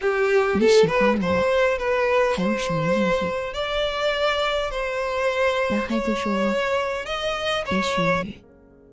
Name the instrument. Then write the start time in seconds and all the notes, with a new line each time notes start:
violin
0.01 G4
0.59 A4
0.87 B4
1.21 C5
1.78 B4
2.37 C5
3.53 D5
4.70 C5
5.89 C#5
7.05 D#5
7.65 C#5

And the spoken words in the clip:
你喜欢我，还有什么意义？”男孩子说。也许